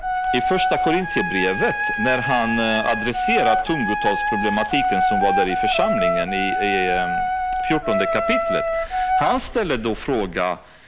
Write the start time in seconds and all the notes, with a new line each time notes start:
0.00 F#5
1.01 G#5
3.10 F#5
3.64 G#5
4.68 F#5
5.20 G5
5.48 F#5
5.72 E5
6.25 F#5
7.81 E5
8.87 F#5